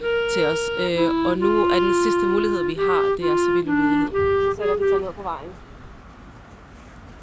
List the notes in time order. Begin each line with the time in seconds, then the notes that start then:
0.00 A#4
0.94 E4
1.38 F4
2.75 G4
3.18 F4
3.63 D4
4.11 G4
4.57 G#4
4.78 G4